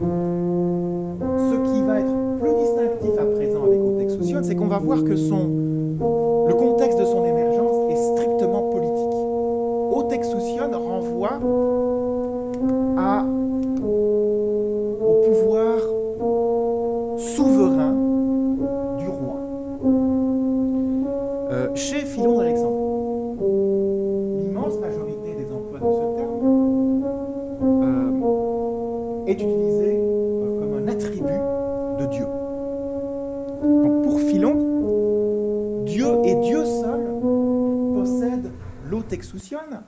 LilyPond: \new Staff \with { instrumentName = "tuba" } { \time 4/4 \tempo 4 = 50 f4 c'4 ais8 gis8 g8 f8 | dis4 ais2.~ | ais4. b4 c'4 gis8~ | gis8 a4 ais4 c'4 cis'8~ |
cis'8 c'4 cis'4 ais4 g8~ | g8 gis4 ais8 c'8 cis'8 c'8 ais8~ | ais8 gis4. cis'2 | d'4 gis4 ais4 b4 | }